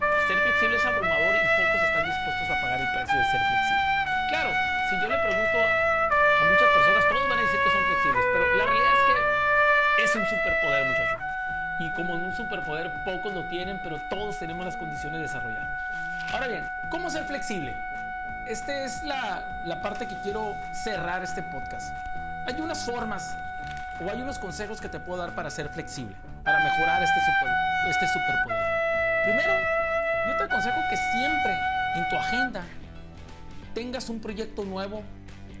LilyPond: \new Staff \with { instrumentName = "trumpet" } { \time 4/4 \tempo 4 = 59 d''4 e''4 fis''4 g''4 | fis''4 e''4 d''4 cis''4 | b'8 cis''8 d''4 e''4 fis''4~ | fis''1~ |
fis''1~ | fis''1~ | fis''2 g''4 fis''4 | e''2 fis''2 | }